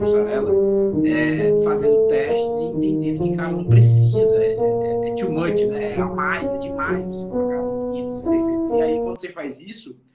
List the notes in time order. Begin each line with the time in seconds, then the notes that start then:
0.00 G#3
0.47 G3
0.93 D#3
1.37 G#3
1.81 A3
2.27 A#3
2.73 D#3
3.19 F3
3.67 A#2
4.13 A3
4.57 A#3
5.46 G#3
5.95 F#3
6.41 C#4
6.88 F#3
7.32 B3
8.25 E4
8.69 A#3